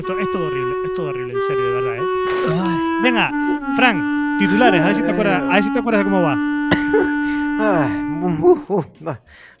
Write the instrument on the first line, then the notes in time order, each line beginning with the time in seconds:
clarinet
0.01 F#4
1.31 G4
1.95 F#4
2.58 E4
3.28 D4
3.59 C#4
3.90 D4
5.23 C#4
5.87 D4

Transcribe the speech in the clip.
esto- Es todo horrible, es todo horrible, en serio, de verdad, ¿eh? Ay, Venga, Fran, titulares, a ver si te acuerdas, a ver si te acuerdas de cómo va. Ay, bum, uh, uh, no.